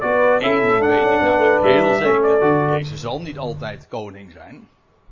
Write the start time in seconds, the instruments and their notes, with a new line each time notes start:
0.00 tuba B3, trombone F#4, horn B4, trumpet D5
0.41 tuba C#4, trombone E4, horn A4, trumpet E5
0.79 tuba D4, trombone D4, trumpet F#5
1.01 tuba C#4
1.21 tuba B3, horn B4
1.38 tuba A3
1.62 tuba G3, trumpet E5
2.02 tuba A3, trombone C#4, horn A4
2.22 trumpet D5
2.40 tuba D3, trombone F#4